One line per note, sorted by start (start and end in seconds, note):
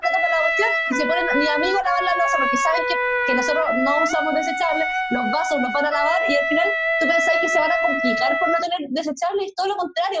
0.02 0.91 E5
0.91 1.82 B4
1.84 2.73 C#5
2.73 3.64 B4
3.64 4.09 E5
4.09 5.90 F#5
5.90 8.63 E5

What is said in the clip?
platos para la cuestión, y se ponen mi amigo a lavar la losa, porque saben que, que nosotros no usamos desechables, los vasos los van a lavar, y al final tú pensáis que se van a complicar por no tener desechables, y todo lo contrario,